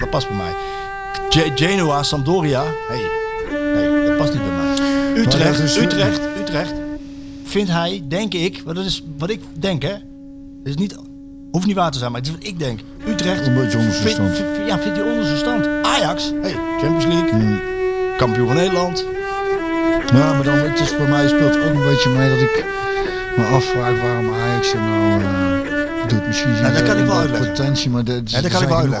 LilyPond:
\new Staff \with { instrumentName = "cello" } { \time 4/4 \tempo 4 = 69 g'2. a'4 | d'4 cis'4 d'2 | cis'1~ | cis'2. d'4~ |
d'2. e'4 | fis'2 g'8 e'8 cis'8 d'16 e'16 | d'4 b'8 a'8 g'8 fis'4. | g'8 e'8 cis'8 d'16 e'16 d'2 | }